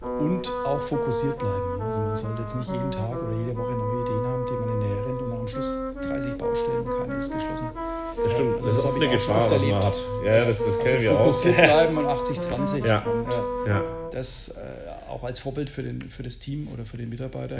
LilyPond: \new Staff \with { instrumentName = "bassoon" } { \time 4/4 \tempo 4 = 136 b,4 b4 ais4 b4 | a4 gis4 fis4 e4 | b1~ | b8 c'4 cis'4 ais4 b8 |
cis'8 dis'4 e'4 ais4 b8~ | b1 | ais4 b4. ais8 b4 | f8 g8 gis8 ais8 b4 e4 | }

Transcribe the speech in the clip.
und auch fokussiert bleiben. Also man sollte jetzt nicht jeden Tag oder jede Woche neue Ideen haben, die man hinterher rennt und am Schluss 30 Baustellen, keine ist geschlossen. Das stimmt, also das, das ist auch eine Gefahr, was man hat. Ja, das, das kennen also wir auch. Fokussiert bleiben und 80-20. Ja. Und ja. das äh, auch als Vorbild für, den, für das Team oder für den Mitarbeiter.